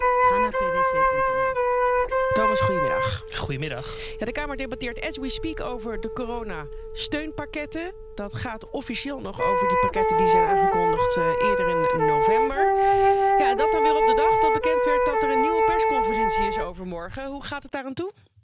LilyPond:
\new Staff \with { instrumentName = "flute" } { \time 4/4 \tempo 4 = 115 b'4 c''2 b'4 | c''2 a'2~ | a'1~ | a'1~ |
a'2 b'4 a'4 | g'8 a'8 b'2 a'4 | g'2 a'2 | b'4 a'2. | }